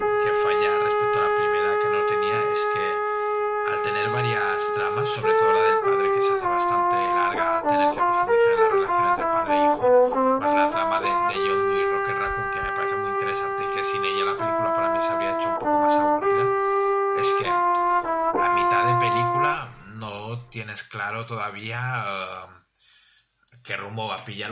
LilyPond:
\new Staff \with { instrumentName = "trombone" } { \time 4/4 \tempo 4 = 98 gis'1~ | gis'1~ | gis'8 a'4 g'4 f'4. | e'8 d'8 f'8 ais'8 a'16 g'16 f'8 e'8 d'8 |
b8 c'8 d'8 e'8 f'8 g'4.~ | g'2.~ g'8 e'8~ | e'4. d'4 g'4.~ | g'8 f'4 e'8 f'2 | }